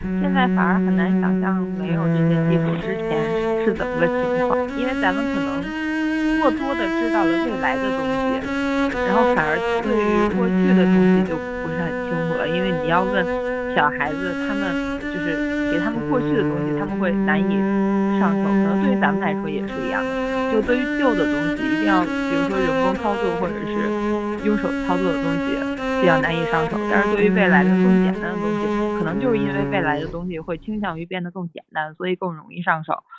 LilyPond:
\new Staff \with { instrumentName = "cello" } { \time 4/4 \tempo 4 = 64 fis2 e4 a4 | b4 cis'4 dis'4 e'4 | c'4 cis'8 b8 ais8 gis8 fis4 | b2. cis'4 |
d'4 d4 g2~ | g4 c'4 d'4 dis'8 cis'8 | c'8 ais8 gis4 cis'4. c'8 | ais8 gis8 fis4 gis4 cis4 | }